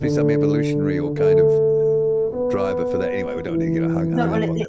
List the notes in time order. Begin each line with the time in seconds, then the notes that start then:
0.01 D3
1.16 A3
2.32 B3
3.47 E3